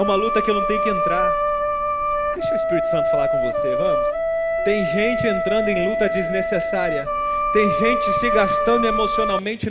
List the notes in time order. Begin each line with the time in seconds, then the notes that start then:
0.00 D5
2.37 E5
3.53 D5
4.11 E5
7.05 D5